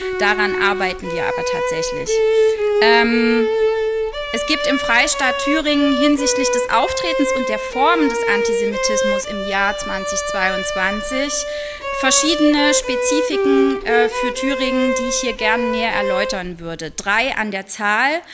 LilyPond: \new Staff \with { instrumentName = "violin" } { \time 4/4 \tempo 4 = 117 fis'2 b'2 | a'4 gis'4 a'2 | d''2 cis''4 d''4 | b'4 c''2 ais'4~ |
ais'4 c''4 d''2~ | d''2. cis''4 | d''8 c''8 b'4 g'4 a'8 b'8 | c''2 b'4 c''4 | }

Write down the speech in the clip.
Daran arbeiten wir aber tatsächlich. Ähm, es gibt im Freistaat Thüringen hinsichtlich des Auftretens und der Formen des Antisemitismus im Jahr 2022 verschiedene Spezifiken äh, für Thüringen, die ich hier gerne näher erläutern würde. Drei an der Zahl.